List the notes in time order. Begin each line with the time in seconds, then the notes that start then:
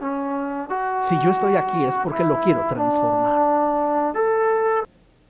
0.00 C#4
0.69 F#4
2.07 E4
2.76 D4
4.14 A4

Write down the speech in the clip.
Si yo estoy aquí es porque lo quiero transformar.